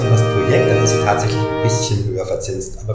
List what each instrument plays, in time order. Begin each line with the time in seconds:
0.00 cello D#3, horn A#3, violin G4 D#5
1.29 horn D#4, violin A#4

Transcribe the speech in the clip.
und das Projekt, dann ist sie tatsächlich ein bisschen höher verzinst. Aber